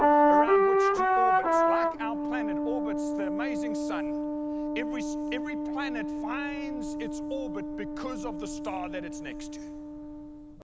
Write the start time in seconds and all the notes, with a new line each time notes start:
0.00 D4
0.47 G4
0.96 F#4
1.44 E4
1.92 D4